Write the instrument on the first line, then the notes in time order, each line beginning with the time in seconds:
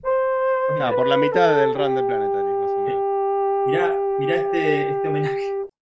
horn
0.03 C5
0.89 B4
1.32 A4
1.75 G4